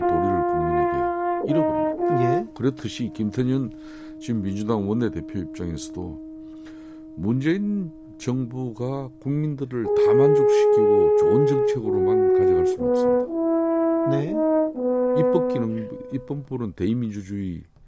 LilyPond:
\new Staff \with { instrumentName = "horn" } { \time 4/4 \tempo 4 = 122 f'2. dis'4 | f'4 dis'2.~ | dis'1~ | dis'1~ |
dis'1 | gis'1 | fis'2 b4 e'4~ | e'4 dis'4 b2 | }